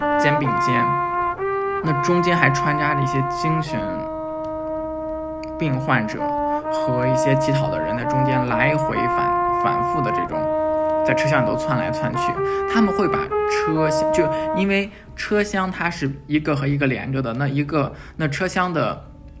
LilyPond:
\new Staff \with { instrumentName = "trombone" } { \time 4/4 \tempo 4 = 131 d'4 f'2 g'4 | f'1 | dis'1~ | dis'4. d'4 dis'4.~ |
dis'4. d'4 dis'4 f'8~ | f'2~ f'8 dis'4.~ | dis'2~ dis'8 f'8 g'4~ | g'4 gis'4 dis'2 | }